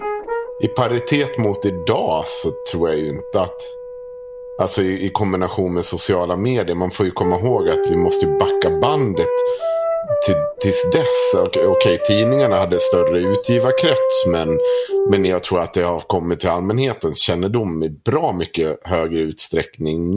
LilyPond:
\new Staff \with { instrumentName = "horn" } { \time 4/4 \tempo 4 = 125 gis'8 ais'8 b'2.~ | b'1~ | b'1~ | b'2. a'8 g'8~ |
g'2. b'4 | e''4 d''4 b'2 | c''4 d''4. c''4 b'8 | c''2 b'4 g'4 | }